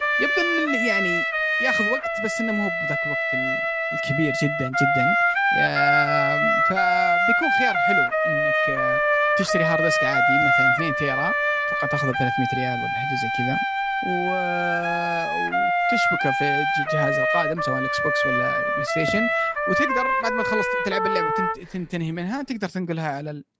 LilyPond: \new Staff \with { instrumentName = "trumpet" } { \time 4/4 \tempo 4 = 89 d''4 e''4 dis''4 e''4~ | e''2. f''4 | g''8 f''8 e''4 f''4 g''8 f''8 | dis''4 d''4 dis''4 f''4 |
d''2 g''2~ | g''2 gis''4 f''4 | g''4 dis''4 d''2 | e''4 d''8 c''8 b'4 a'4 | }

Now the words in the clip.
يبدو إن يعني ياخذ وقت بس إنه مو بذاك الوقت الكبير جدا جدا. فبيكون خيار حلو إنك تشتري hard disk عادي مثلا 2 تيرا أتوقع تاخذه ب 300 ريال ولا حاجة زي كذا. و... وتشبكه في جهاز القادم سواء الإكس بوكس ولا البلاي ستيشن وتقدر بعد ما تخلص تلعب اللعبة وتنتهي منها تقدر تنقلها على